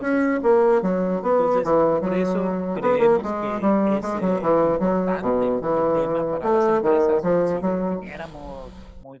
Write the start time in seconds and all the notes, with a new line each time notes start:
0.00 C#4
0.42 A#3
0.82 F#3
1.22 B3
1.64 E3
2.01 F#3
2.81 B3
2.98 A#3
3.23 G#3
3.61 G3
4.01 G#3
4.20 F#3
4.41 E3
4.79 F#3
5.21 B2
5.61 E3
6.42 A3
6.82 D#3
7.22 F3
7.61 F#3